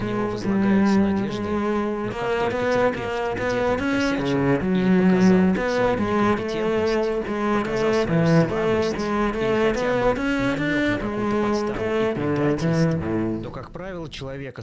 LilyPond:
\new Staff \with { instrumentName = "cello" } { \time 4/4 \tempo 4 = 143 gis4 g2 gis4~ | gis4 ais4 b4 ais4 | b4 cis'4 cis4 fis4~ | fis4~ fis16 b4 gis4 a8.~ |
a4~ a16 gis4 a4 e8.~ | e16 a4 gis4 a4 b8.~ | b16 cis'4 d'4 gis4.~ gis16 | a4 d4 e4 a,4 | }